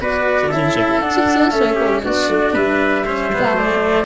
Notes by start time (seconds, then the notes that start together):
0.00 B3 F#4 B4 D5
0.48 C#4 E4 A4 E5
1.01 D4 F#5
1.50 A3 C#4 E5
1.75 G4
2.02 B3 D4 F#4 D5
2.28 A3
2.53 G3 B4 E5
3.05 C#4 C5
3.32 B3
3.51 F#3 D5
3.57 A3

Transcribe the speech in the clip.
生鲜水果、生鲜水果跟食品，没错。对啊，